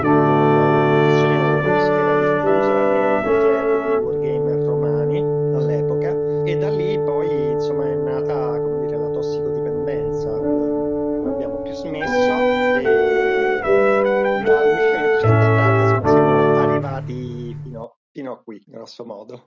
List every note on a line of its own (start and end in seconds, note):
0.00 1.60 D3
0.00 1.64 A3
0.00 1.62 F#4
0.00 2.43 D5
1.62 2.42 F#3
1.62 3.23 D4
1.62 2.42 A4
2.42 3.22 G3
2.42 3.24 B4
2.42 4.03 E5
3.23 4.03 A3
3.23 4.02 C#4
3.23 12.03 A4
4.02 10.41 D3
4.02 15.22 D4
4.02 12.00 F#5
10.41 11.21 D4
11.24 12.04 C#4
12.00 12.82 B3
12.00 12.83 B4
12.00 12.80 G5
12.82 13.62 A3
12.82 13.61 F#4
12.82 13.62 F#5
13.61 14.42 G3
13.61 14.41 B4
13.61 14.03 E5
14.04 14.24 F#5
14.24 14.44 G5
14.42 15.22 A3
14.42 15.61 A4
14.42 15.23 F#5
15.22 16.02 A2
15.22 16.01 C#4
15.22 16.03 E5
15.61 16.01 G4
16.01 16.83 D3
16.01 16.81 A3
16.01 16.83 F#4
16.01 16.84 D5